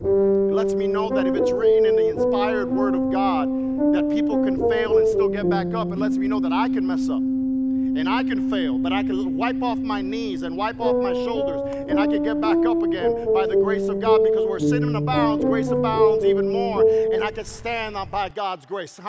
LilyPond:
\new Staff \with { instrumentName = "tuba" } { \time 4/4 \tempo 4 = 111 g2 c'8 b8 a4 | b4 c'2 d'4 | c'8 ais8 a8 g8 f4 c'4~ | c'1~ |
c'1 | b4 cis'4 d'4 e'4 | ais8 a8 g4 a4 d4 | d'8 c'8 b8 a8 g4 a4 | }